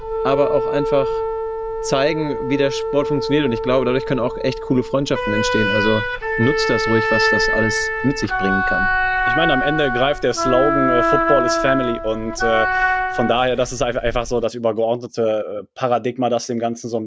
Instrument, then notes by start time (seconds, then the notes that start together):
oboe
0.00 A4
5.14 B4
6.21 A4
8.28 F#4
10.34 E4
12.37 F#4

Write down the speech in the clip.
aber auch einfach zeigen, wie der Sport funktioniert und ich glaube, dadurch können auch echt coole Freundschaften entstehen. Also nutzt das ruhig, was das alles mit sich bringen kann. Ich meine, am Ende greift der Slogan äh, Football is Family und äh, von daher, das ist einfach so das übergeordnete äh, Paradigma, das dem Ganzen so ein